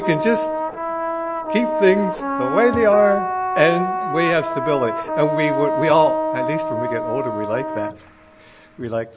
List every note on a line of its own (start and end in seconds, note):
0.00 0.72 D#4
0.73 1.45 E4
1.45 2.17 D#4
2.18 2.90 C#4
2.90 4.35 F#4
4.35 5.06 E4
5.06 7.95 D#4